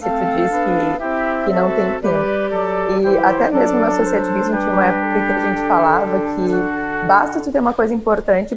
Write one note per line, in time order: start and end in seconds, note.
0.00 0.50 A3
0.00 0.48 C4
0.00 0.99 A4
0.00 0.98 F5
0.48 1.00 B3
0.48 0.98 D4
0.98 2.01 C4
0.98 1.48 E4
0.98 1.49 G4
0.98 1.98 E5
1.51 2.01 F#4
1.51 2.02 A4
2.01 2.51 G3
2.01 3.01 G4
2.01 2.50 B4
2.01 3.01 D5
2.50 3.01 F#3
2.50 3.00 A4
3.02 3.51 E3
3.02 3.48 E4
3.02 3.52 G4
3.02 3.50 C5
3.48 4.49 F#3
3.48 7.48 D4
3.48 4.51 A4
3.48 4.00 D5
4.04 4.52 C5
4.49 5.49 G3
4.49 6.50 G4
4.49 5.01 B4
5.01 7.51 A4
5.51 7.51 D3
6.50 7.50 F#4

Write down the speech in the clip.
se tu diz que, que não tem tempo. E até mesmo no associativismo tinha uma época que a gente falava que Basta tu ter uma coisa importante